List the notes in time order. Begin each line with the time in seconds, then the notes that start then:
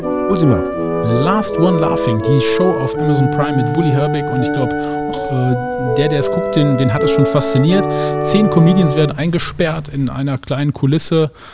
0.00 B3 D4 F#4 D5
0.37 C#4
0.72 E3 B3 G#4
1.06 F#3 A4
1.44 G#3 E4 B4
2.18 A3 A4 C#5
2.93 D3 D4 F#5
4.39 D4
5.13 C#4
5.48 B3 B4
5.85 A3
6.18 G3 E5
6.95 A3 C#4 A4
7.65 D3 F#4 D5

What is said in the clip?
Hol sie mal ab. Last One Laughing, die Show auf Amazon Prime mit Bully Herbig und ich glaube, äh, der, der es guckt, den, den hat es schon fasziniert. Zehn Comedians werden eingesperrt in einer kleinen Kulisse,